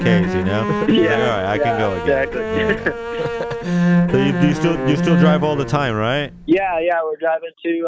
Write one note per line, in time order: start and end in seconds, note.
0.00 0.22 F3
0.25 0.45 F#3
0.45 0.89 G#3
0.90 1.32 A3
1.32 2.31 A#3
2.34 2.78 A3
2.78 3.65 A#3
3.65 4.09 F3
4.11 4.31 G3
4.31 4.52 F3
4.52 4.74 D#3
4.74 4.96 C3
4.96 5.40 F3
5.40 5.84 A#2